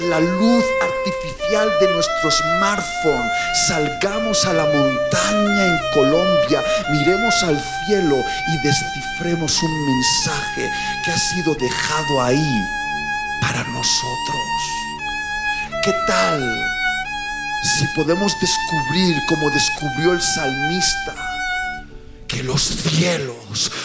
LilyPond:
\new Staff \with { instrumentName = "violin" } { \time 4/4 \tempo 4 = 88 c''2 d''4 e''4 | f''2 d''4. dis''8 | f''8 dis''8 d''8 dis''8 f''4 g''4~ | g''2 ais''4 gis''4~ |
gis''4 ais''4 gis''2 | ais''2 gis''4 e''4 | fis''4 gis''4. a''4. | gis''4 g''2 fis''4 | }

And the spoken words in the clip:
la luz artificial de nuestro smartphone, salgamos a la montaña en Colombia, miremos al cielo y descifremos un mensaje que ha sido dejado ahí para nosotros. ¿Qué tal si podemos descubrir como descubrió el salmista? que los cielos